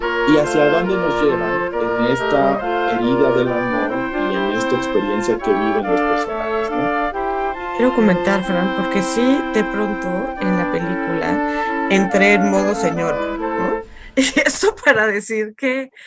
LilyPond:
<<
  \new Staff \with { instrumentName = "flute" } { \time 4/4 \tempo 4 = 139 cis''4 f''4 d''4 c''4 | d''4 dis''4 f''4 d''4 | g''2.~ g''8 a''8~ | a''8 g''4 f''4 e''4 f''8~ |
f''8 g''4 a''2 g''8~ | g''1~ | g''2 a''4. g''8 | f''4 d''8 f''8 d''4 c''4 | }
  \new Staff \with { instrumentName = "oboe" } { \time 4/4 ais'4 c''4 ais'4 a'4 | ais'2 c''4 ais'4 | d''4 c''2.~ | c''8 cis''4 d''4 cis''4 d''8~ |
d''8 c''2.~ c''8~ | c''1 | d''4 a'2.~ | a'4 gis'8 a'8 b'4 a'4 | }
  \new Staff \with { instrumentName = "clarinet" } { \time 4/4 f'1~ | f'4 g'4 f'2~ | f'8 d'8 e'8 f'8 g'8 e'4 f'8~ | f'8 g'4 a'2~ a'8~ |
a'8 g'4 f'2 e'8~ | e'1 | d'4 e'4 d'4 e'4 | d'4. cis'8 b8 e'4. | }
  \new Staff \with { instrumentName = "bassoon" } { \time 4/4 ais4 a4 ais4 f4 | ais4 a8 g8 a4 ais4 | b4 c'8 d'8 e'8 c'4 f'8~ | f'8 e'4 d'4 a4 d'8~ |
d'8 e'4 f'4 f4 c'8~ | c'1 | b4 cis'4 d'4 cis'4 | d'8 cis'8 b8 a8 gis4 a4 | }
>>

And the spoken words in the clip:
y hacia dónde nos llevan en esta herida del amor y en esta experiencia que viven los personajes, ¿no? Quiero comentar, Fran, porque sí, de pronto en la película entré en modo señora, ¿no? Y eso para decir que